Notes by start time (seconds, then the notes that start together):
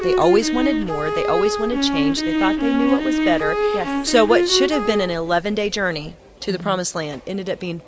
0.00 F#4
0.22 F4
0.40 D#4
0.88 G#4
1.72 C#4
2.17 D#4
2.58 C#4
2.99 D#4
3.39 G#4
3.83 C#4
4.07 D#4
4.28 F4
4.48 F#4
4.70 G#4